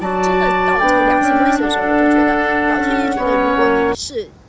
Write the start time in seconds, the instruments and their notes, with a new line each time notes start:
0.00 bassoon F#3, clarinet F#4, oboe D5, flute A5
0.79 bassoon B3, clarinet D4, flute G5
1.20 bassoon C#4
1.60 bassoon D4, oboe A4, flute F#5
2.77 bassoon C#4
3.15 bassoon B3, clarinet C#4, oboe C#5
3.56 bassoon A#3